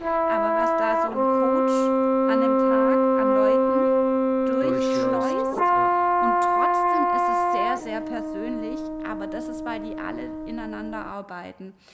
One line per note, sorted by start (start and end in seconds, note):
0.00 1.11 E4
1.12 5.57 C4
5.58 7.79 F4
7.79 11.12 D#4